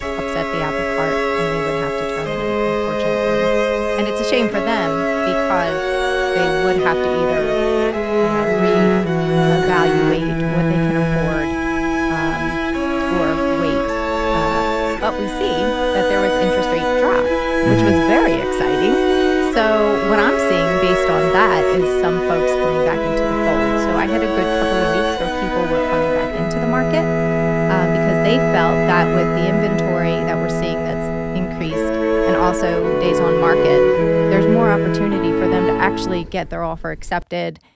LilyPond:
<<
  \new Staff \with { instrumentName = "violin" } { \time 4/4 \tempo 4 = 53 e''2 dis''2 | e''4 fis''4 dis''4 e''4 | fis''4 gis''2.~ | gis''16 a''4 fis''2 gis''8.~ |
gis''16 fis''4 e''2 dis''8.~ | dis''16 e''4 fis''4. e''4~ e''16~ | e''1 | cis''4 b'2 a'4 | }
  \new Staff \with { instrumentName = "violin" } { \time 4/4 cis''2 c''2 | cis''2 b'2~ | b'2.~ b'16 cis''8.~ | cis''4~ cis''16 b'2~ b'8.~ |
b'4~ b'16 cis''2 b'8.~ | b'4~ b'16 cis''4 b'4 gis'8.~ | gis'1 | e'4 fis'4 e'2 | }
  \new Staff \with { instrumentName = "viola" } { \time 4/4 gis'1~ | gis'4 fis'2 gis'4 | fis'4 e'2.~ | e'4~ e'16 dis'2 e'8.~ |
e'16 fis'4 gis'4 fis'4.~ fis'16~ | fis'16 e'2 dis'4 b8.~ | b1 | a4. gis16 fis16 gis4 cis'4 | }
  \new Staff \with { instrumentName = "cello" } { \time 4/4 cis'2 gis2 | cis'4 ais4 b8 a8 gis8 fis8 | e8 dis8 e4 e'4~ e'16 cis'8.~ | cis'16 a4 b2 e'8.~ |
e'16 dis'4 cis'4 ais4 b8.~ | b16 gis4 a4 b4 e8.~ | e1 | a4 d4 e4 a,4 | }
>>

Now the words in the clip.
upset the apple cart and they would have to terminate, unfortunately. And it's a shame for them because they would have to either, you know, re-evaluate what they can afford um, or wait. Uh, but we see that there was interest rate drop, which was mm-hmm. very exciting. So what I'm seeing based on that is some folks coming back into the fold. So I had a good couple of weeks where people were coming back into the market um, because they felt that with the inventory that we're seeing that's increased and also days on market, there's more opportunity for them to actually get their offer accepted,